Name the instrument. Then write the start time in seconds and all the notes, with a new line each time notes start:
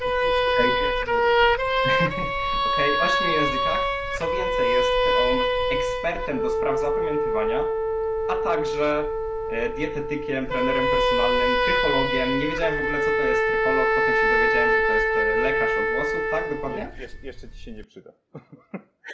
oboe
0.00 B4
1.06 A#4
1.57 C5
2.09 C#5
4.21 B4
6.29 A4
10.50 B4
12.61 A4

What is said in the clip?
Już okay. więcej nie ruszam. Okej, okay, ośmiu językach. Co więcej, jest on ekspertem do spraw zapamiętywania, a także dietetykiem, trenerem personalnym, trychologiem. Nie wiedziałem w ogóle, co to jest trycholog, potem się dowiedziałem, że to jest e, lekarz od włosów, tak? Dokładnie? Nie, jeszcze ci się nie przyda.